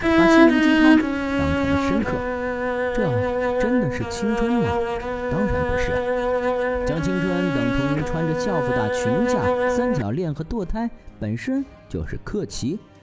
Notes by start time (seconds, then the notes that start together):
0.02 E4
0.49 D#4
1.00 C#4
2.03 B3
4.00 A#3
5.00 B3
6.97 C#4
8.00 B3